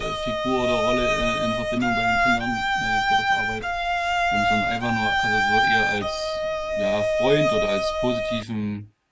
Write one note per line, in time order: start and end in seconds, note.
0.00 1.79 D#5
1.81 2.40 F5
2.40 3.60 G5
3.62 4.80 F5
4.80 6.00 G5
6.01 8.41 D#5